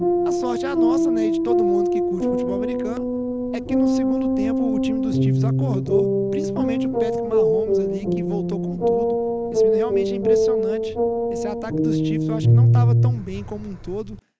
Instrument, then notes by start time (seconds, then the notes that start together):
tuba
0.00 F4
0.73 E4
1.46 F4
2.20 B3
3.69 C4
5.12 C3
5.88 G3
6.56 C4
6.93 A#3
7.30 A3
7.67 G3
8.06 F3
8.80 A#3
9.53 A3
9.89 G3
10.22 A3
10.95 A#3
11.69 D#3
12.42 A#2